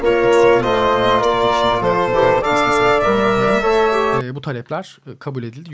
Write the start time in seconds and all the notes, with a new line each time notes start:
0.00 A#3 F4 A#4 C#5
0.61 A3 F4 C5 D#5
1.18 A#3 A#4 D5
1.80 F3 A4 C5
2.11 E3 G4
2.40 D3 A4 D5 F5
3.00 G3 A#4 E5
3.60 A3 A4 C#5
3.91 G4